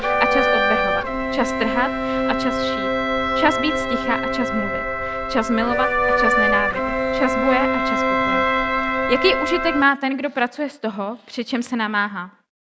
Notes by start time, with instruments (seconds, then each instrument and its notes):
0.00 double bass B3, horn G4, trumpet D5, oboe G5
1.03 double bass C4, trumpet C5, oboe E5
5.68 double bass B3, trumpet D5, oboe D5
6.71 double bass C4, trumpet C5, oboe E5